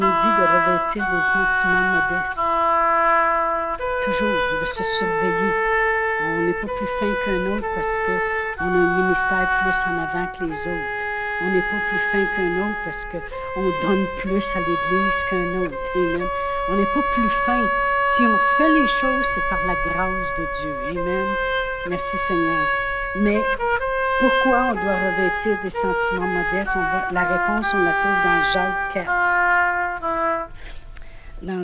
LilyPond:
\new Staff \with { instrumentName = "oboe" } { \time 4/4 \tempo 4 = 63 e'4 fis'4. e'4. | b'4 a'2 b'4 | a'4 fis'2 gis'4~ | gis'2 c''4 cis''4~ |
cis''8 c''8 cis''2.~ | cis''2 c''4 cis''4~ | cis''8 c''16 ais'16 c''4 gis'4 ais'8 gis'8 | fis'8 f'8 g'4. f'4 e'8 | }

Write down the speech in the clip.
nous dit de revêtir des sentiments modestes. Toujours, de se surveiller. On n'est pas plus fin qu'un autre parce qu'on a un ministère plus en avant que les autres. On n'est pas plus fin qu'un autre parce qu'on donne plus à l'Église qu'un autre. Amen. On n'est pas plus fin. Si on fait les choses, c'est par la grâce de Dieu. Amen. Merci Seigneur. Mais pourquoi on doit revêtir des sentiments modestes? la réponse, on la trouve dans Jacques 4. Dans